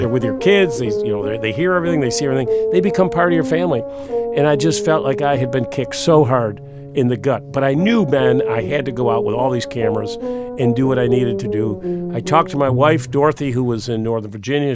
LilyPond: \new Staff \with { instrumentName = "tuba" } { \time 4/4 \tempo 4 = 147 cis'8 c'8 ais4 gis4 cis'4~ | cis'8 c'8 ais4 a4 ais4 | c'4 cis'4 ais4 gis4~ | gis4 cis'2 cis4~ |
cis2. cis'4 | a4 fis4 gis4 cis'4 | ais4 b4 ais8 gis8 g4 | gis8 fis8 f4 fis4 b,4 | }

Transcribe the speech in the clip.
They're with your kids. They, you know, they hear everything, they see everything. They become part of your family. And I just felt like I had been kicked so hard in the gut. But I knew, Ben, I had to go out with all these cameras and do what I needed to do. I talked to my wife, Dorothy, who was in Northern Virginia.